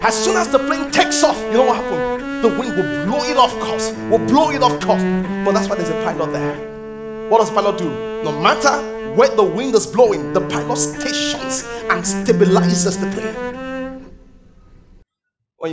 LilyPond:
\new Staff \with { instrumentName = "cello" } { \time 4/4 \tempo 4 = 137 a4 cis'4 d'4 a4 | b4 cis'4 d'4 b4 | a4 a,4 d4 fis4 | g4 a4 d4 a4~ |
a1~ | a2. d4~ | d4 d'4 c'8 ais8 a8 g8 | f4. g8 a8 b8 c'4 | }